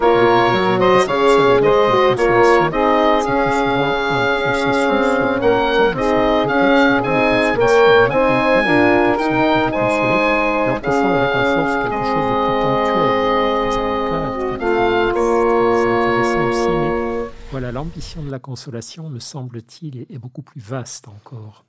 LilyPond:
<<
  \new Staff \with { instrumentName = "oboe" } { \time 4/4 \tempo 4 = 111 cis''4. dis''8 f''4 dis''4 | cis''4 dis''4 f''2~ | f''2 fis''4 dis''4 | f''4 gis''4 g''4 gis''4~ |
gis''4 g''4 gis''2 | f''2 dis''2~ | dis''2. f''4 | cis''1 | }
  \new Staff \with { instrumentName = "saxophone" } { \time 4/4 ais'4. c''8 cis''4 c''4 | ais'4 gis'2.~ | gis'2 ais'4 gis'4~ | gis'2 cis''4 c''4 |
ais'2 c''2 | gis'1~ | gis'2~ gis'8 fis'8 f'4~ | f'1 | }
  \new Staff \with { instrumentName = "horn" } { \time 4/4 f'4 fis'4 gis'4. fis'8 | f'4 dis'4 cis'2~ | cis'2. dis'4 | cis'4 dis'4 ais'4 dis'4 |
f'4 dis'2. | cis'2 c'2~ | c'1 | ais1 | }
  \new Staff \with { instrumentName = "bassoon" } { \time 4/4 ais4 fis4 cis4 gis4 | ais4 c'4 cis'4 cis4 | cis'4 c'4 ais4 c'4 | cis'4 c'4 ais4 c'4 |
d'4 dis'4 gis2 | cis2 gis2~ | gis2. a4 | ais1 | }
>>